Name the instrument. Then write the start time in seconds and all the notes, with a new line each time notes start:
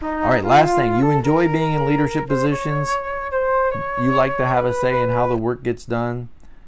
flute
0.01 D#4
0.43 F4
1.01 A4
1.23 A#4
2.29 C5
2.50 C#5
3.31 C5
3.71 C#5
4.54 B4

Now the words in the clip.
All right, last thing. You enjoy being in leadership positions. You like to have a say in how the work gets done